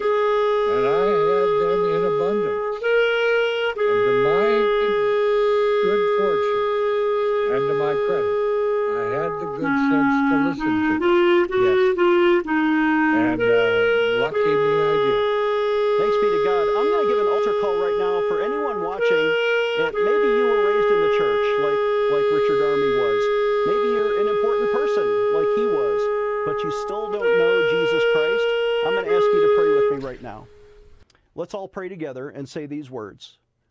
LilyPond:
\new Staff \with { instrumentName = "clarinet" } { \time 4/4 \tempo 4 = 64 gis'2. ais'4 | gis'1~ | gis'2~ gis'16 cis'4 dis'8 f'16~ | f'16 fis'8 f'8 dis'4 ais'4 gis'8.~ |
gis'1~ | gis'16 ais'4 gis'2~ gis'8.~ | gis'1~ | gis'4 ais'2 gis'4 | }